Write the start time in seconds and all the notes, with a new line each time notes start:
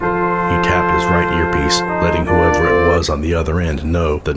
0.00 F3 F4 A4 C5
1.88 D#4
2.25 A#3 D4 F4 D5
2.62 A3 C4